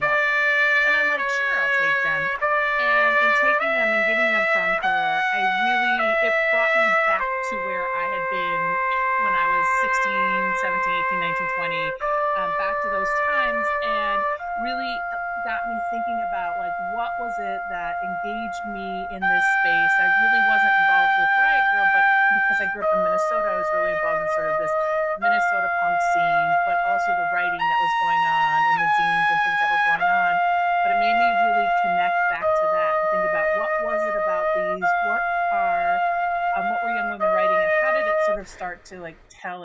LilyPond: \new Staff \with { instrumentName = "trumpet" } { \time 4/4 \tempo 4 = 50 d''4 cis''4 d''4 e''4 | fis''4 e''4 c''2~ | c''2 d''2 | f''1 |
g''2. dis''4~ | dis''4 f''2 ais''4 | gis''4 f''2 dis''4~ | dis''4 f''2 dis''4 | }